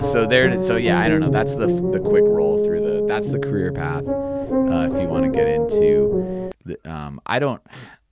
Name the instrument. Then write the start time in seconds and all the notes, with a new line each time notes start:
tuba
0.00 C#3
0.41 F#3
0.85 F3
1.01 D#3
1.25 C#3
1.63 F3
1.81 F#3
2.03 G#3
3.26 C#3
4.06 C#4
4.50 C4
4.91 C#4
5.12 C4
5.34 A#3
5.70 G#3
6.11 F#3